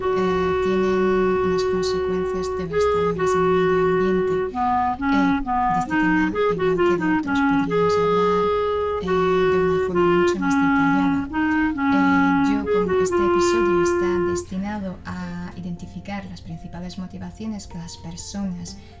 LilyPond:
\new Staff \with { instrumentName = "clarinet" } { \time 4/4 \tempo 4 = 133 fis'1~ | fis'2 gis'4 fis'4~ | fis'2 b4 cis'4 | b4 dis'4 gis'8 fis'8 f'8 dis'8 |
cis'4 gis'2. | fis'2 f'4 cis'4~ | cis'4 dis'4 cis'2 | gis'8 fis'8 f'2. | }